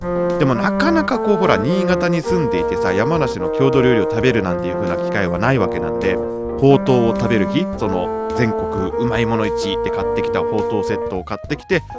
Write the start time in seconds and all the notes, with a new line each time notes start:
0.01 F3
0.53 G3
1.11 A3
1.66 F3
2.24 A#3
3.37 D#3
4.45 F3
5.53 A#2
6.68 G3
7.78 A3
8.90 A#3